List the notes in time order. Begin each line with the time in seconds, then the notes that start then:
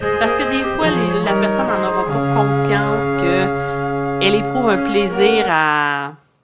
0.00 G#3 G#4 C5 D#5
0.22 A#3
0.38 C4
0.62 G4
0.81 F3 G#4 C#5
1.24 G3 D#4 A#4
1.66 G#3 G#4 C5
2.08 C#3 C#4 F5
4.68 C#4
5.08 A#3 A#4 F#5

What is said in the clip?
Parce que des fois, la personne n'en aura pas conscience que elle éprouve un plaisir à...